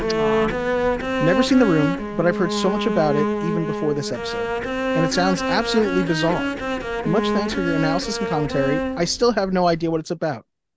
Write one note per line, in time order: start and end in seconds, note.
0.00 0.48 A3
0.51 0.99 B3
1.00 1.48 C4
1.50 1.98 C#4
1.98 4.13 G#3
4.13 4.62 A#3
4.64 5.12 C4
5.13 5.37 C#4
5.37 5.58 C4
5.58 5.83 A#3
5.84 6.07 C#4
6.07 6.31 D#4
6.33 6.57 C#4
6.60 6.81 C4
6.81 7.03 A#3
7.03 7.52 G#3
7.53 8.02 C#4
8.02 8.49 A#3
8.49 8.98 C4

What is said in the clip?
Aw. Never seen the room, but I've heard so much about it even before this episode, and it sounds absolutely bizarre. Much thanks for your analysis and commentary. I still have no idea what it's about,